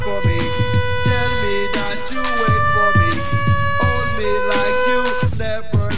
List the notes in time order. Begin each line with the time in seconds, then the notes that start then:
0.00 B4
2.14 D5
3.15 C#5
4.22 B4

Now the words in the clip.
for me. Tell me that you wait for me. Me like you never